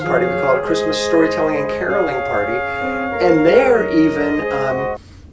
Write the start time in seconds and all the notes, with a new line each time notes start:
0.00 F3 G#4 C#5 F5
0.33 F#3
0.62 G#3 C5 D#5
1.86 C#4 C#5 F5
2.81 C4
3.10 A#3 A#4
3.44 G#3
3.73 F#3 D#5
4.35 G#3 G#4 C5
4.68 F#4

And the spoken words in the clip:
party. We call it a Christmas storytelling and caroling party, and there even um,